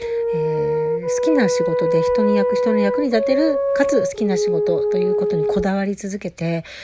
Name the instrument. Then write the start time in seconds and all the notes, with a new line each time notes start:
horn
0.00 A#4
1.02 B4
3.10 C#5
4.14 G#4